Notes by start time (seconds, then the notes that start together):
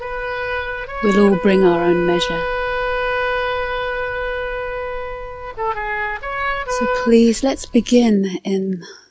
0.00 B4
0.87 C#5
1.31 B4
5.57 A4
5.74 G#4
6.22 C#5
6.66 B4